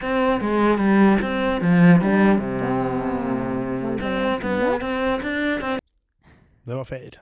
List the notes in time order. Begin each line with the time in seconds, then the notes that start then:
0.01 C4
0.40 G#3
0.78 G3
1.21 C4
1.61 F3
2.01 G3
2.38 C3
4.00 C4
4.42 B3
4.80 C4
5.22 D4
5.60 C4